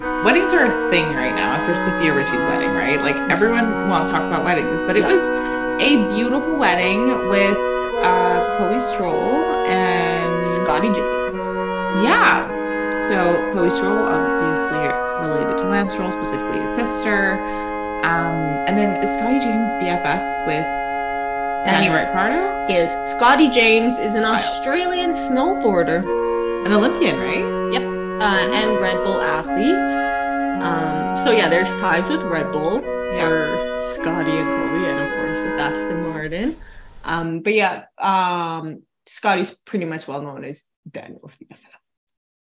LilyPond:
<<
  \new Staff \with { instrumentName = "flute" } { \time 4/4 \tempo 4 = 53 b'2. ais'4 | b'2 dis''4 f''4 | fis''4 dis''4 cis''4 b'4 | cis''4 dis''4 c''2 |
f''1~ | f''2. cis''4~ | cis''4 dis''4 f''4 fis''4 | cis''4 dis''4 cis''4 b'4 | }
  \new Staff \with { instrumentName = "oboe" } { \time 4/4 fis'4 gis'2 fis'4~ | fis'2 b'2 | cis''4. b'8 ais'4 gis'4 | fis'2 gis'2~ |
gis'1~ | gis'2. ais'4~ | ais'4 b'8 ais'8 gis'4 ais'4~ | ais'4 b'4 gis'2 | }
  \new Staff \with { instrumentName = "clarinet" } { \time 4/4 dis'2 cis'2 | dis'2 fis'4 gis'4 | fis'2~ fis'8 e'8 dis'4 | cis'4 b8 cis'8 dis'2 |
cis'1~ | cis'2. f'4 | fis'2 cis'2 | fis'2 e'4 dis'4 | }
  \new Staff \with { instrumentName = "bassoon" } { \time 4/4 b8 ais8 gis8 fis8 e8 cis8 fis4 | b,2 b4 ais8 gis8 | ais4 b4 fis4 gis4 | ais4 b8 ais8 gis2 |
cis'2 cis2~ | cis2 cis'4 ais8 gis8 | fis4 b4 cis'4 fis4~ | fis4 b4 cis'4 gis4 | }
>>